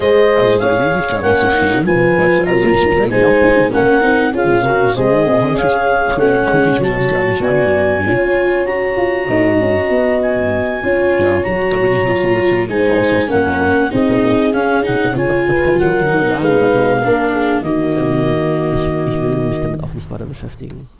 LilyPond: <<
  \new Staff \with { instrumentName = "clarinet" } { \time 4/4 \tempo 4 = 97 dis''4 f''4 fis''4 gis''4 | ais''4 gis''4 fis''4 f''4 | dis''4 f''4 fis''4 a''4 | gis''2 ais''2~ |
ais''8 gis''2 ais''4.~ | ais''8 gis''4 fis''4 dis''4 f''8 | fis''8 gis''4 fis''4 f''4.~ | f''8 dis''2.~ dis''8 | }
  \new Staff \with { instrumentName = "horn" } { \time 4/4 c''4 cis''2 b'4 | ais'4 c''4 ais'4 gis'8 ais'8 | c''8 dis''8 cis''2. | d''4 cis''2 dis''4~ |
dis''4. cis''2~ cis''8~ | cis''8 c''4 ais'4 gis'4.~ | gis'8 cis''8 b'8 ais'4 b'4 ais'8 | gis'8 fis'2.~ fis'8 | }
  \new Staff \with { instrumentName = "viola" } { \time 4/4 gis'2 cis'8 dis'8 f'4~ | f'4 dis'4 cis'8 dis'8 f'8 fis'8 | gis'2 cis'4 fis'4~ | fis'4 f'4 fis'2~ |
fis'4. f'4 fis'4 f'8~ | f'8 dis'4 cis'4 dis'4 cis'8 | dis'8 f'4. dis'4. d'8~ | d'8 ais2.~ ais8 | }
  \new Staff \with { instrumentName = "tuba" } { \time 4/4 gis4 cis'4 ais4 f4 | fis4 gis4 ais8 c'8 cis'4 | gis8 c'8 cis'4 a8 gis8 fis4 | b4 cis'4 fis'8 f'8 dis'8 cis'8 |
b4. cis'4 fis4.~ | fis8 gis4 ais4 c'4 cis'8~ | cis'8 cis4 fis4 gis4 ais8~ | ais8 dis2.~ dis8 | }
>>